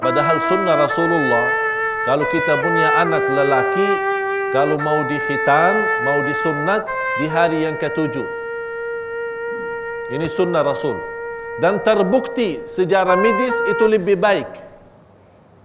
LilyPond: \new Staff \with { instrumentName = "trumpet" } { \time 4/4 \tempo 4 = 138 e'2 a'2~ | a'4 b'4 a'4 g'4~ | g'2. a'4~ | a'2.~ a'8. c''16~ |
c''8. ais'2.~ ais'16~ | ais'1~ | ais'1~ | ais'2 c''4 ais'4 | }